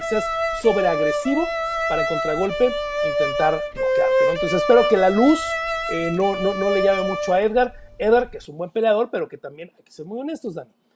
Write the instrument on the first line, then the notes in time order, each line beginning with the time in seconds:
violin
0.00 E5
0.64 D5
1.25 E5
2.48 D5
3.76 C5
4.35 D5
4.95 E5
6.21 D5